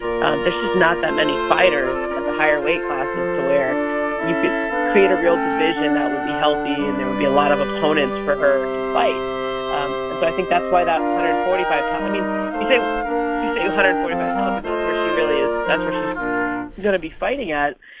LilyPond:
<<
  \new Staff \with { instrumentName = "flute" } { \time 4/4 \tempo 4 = 115 d''2 c''4 d''4~ | d''4 c''2 d''4 | e''4 f''4 g''4 fis''4~ | fis''4 d''2. |
e''1 | dis''4 f''4 g''8 f''8 dis''4 | f''2 g''4 f''4 | dis''4 d''4 c''4 ais'4 | }
  \new Staff \with { instrumentName = "oboe" } { \time 4/4 ais'2 c''4. ais'16 a'16 | ais'4 a'2.~ | a'1~ | a'4 b'2. |
c''1~ | c''4 ais'2. | c''4 ais'2 a'8 ais'8 | c''4. ais'4 a'8 f'4 | }
  \new Staff \with { instrumentName = "clarinet" } { \time 4/4 f'1~ | f'1 | e'4 d'4 cis'4 d'4~ | d'2 g'2~ |
g'1~ | g'4 f'4 dis'2~ | dis'4 d'4 dis'8 d'8 c'4 | f'2 dis'4 d'4 | }
  \new Staff \with { instrumentName = "bassoon" } { \time 4/4 ais,4 ais4 a4 ais8 c'8 | cis'16 d'16 dis'8 f'4 f4 d'4 | cis'4 b4 a4 d'4 | d4 g2. |
c1 | c'4 d'4 dis'4 g4 | a4 ais4 dis4 f8 g8 | a4 ais4 f4 ais,4 | }
>>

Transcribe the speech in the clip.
Um, there's just not that many fighters at the higher weight classes to where you could create a real division that would be healthy and there would be a lot of opponents for her to fight. Um, and so I think that's why that 145 pounds. I mean, you say you say 145 pounds, and that's where she really is. That's where she's going to be fighting at.